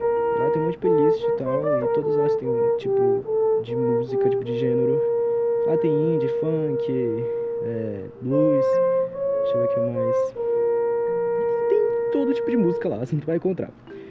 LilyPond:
\new Staff \with { instrumentName = "horn" } { \time 4/4 \tempo 4 = 148 ais'2 a'4 ais'8 c''8 | d''8 ais'8 a'4 ais'4 g'4 | a'4 ais'4 g'4 ais'4~ | ais'1~ |
ais'1~ | ais'8 c''2 cis''4.~ | cis''8 c''4 ais'2~ ais'8~ | ais'1 | }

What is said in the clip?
E lá tem um monte de playlist e tal, e todas elas têm um tipo de música, tipo de gênero. Lá tem indie, funk, é, blues, deixa eu ver o que mais. Tem, tem, todo tipo de música lá, assim, tu vai encontrar.